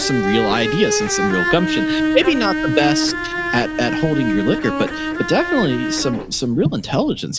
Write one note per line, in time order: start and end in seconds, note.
0.00 0.51 G4
0.55 1.06 G#4
1.06 1.30 G4
1.30 1.55 F4
1.55 2.19 D#4
2.23 2.31 C4
2.31 3.08 D#4
3.10 3.62 F4
3.62 4.62 D#4
4.62 4.88 C#4
4.89 5.15 D#4
5.15 5.66 F4
5.66 6.01 D#4
6.01 6.14 C#4